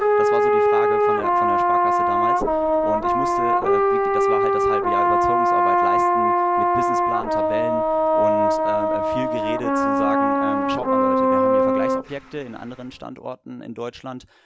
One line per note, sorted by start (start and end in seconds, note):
0.00 1.20 G#4
1.22 2.42 F4
2.43 3.02 D#4
3.02 3.62 F4
3.64 4.83 G4
4.83 7.23 F4
7.24 9.61 D#4
9.61 10.81 C#4
10.83 12.03 C4